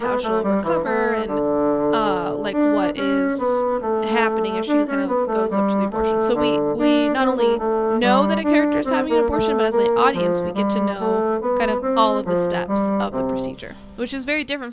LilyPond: \new Staff \with { instrumentName = "bassoon" } { \time 4/4 \tempo 4 = 142 b8 a8 g8 e8 a4 d4~ | d2 d'4 cis'4 | b4 a2 d'8 cis'8 | b8 a8 g4 a4 d4 |
d'4 c'8 ais8 a4 g4 | d'4 c'8 ais8 a4 ais4 | f4 g4 a4 b4 | c'4 f4 g4 c4 | }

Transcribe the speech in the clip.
how she'll recover and uh like what is happening as she kind of goes up to the abortion. So we we not only know that a character is having an abortion, but as an audience, we get to know kind of all of the steps of the procedure, which is very different